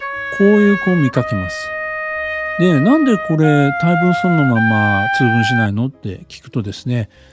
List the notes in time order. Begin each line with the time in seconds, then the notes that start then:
0.00 C#5
1.13 D#5
3.42 F5
4.54 G5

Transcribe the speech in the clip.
こういう子を見かけます。で、なんでこれ対分数のまま通分しないのって聞くとですね、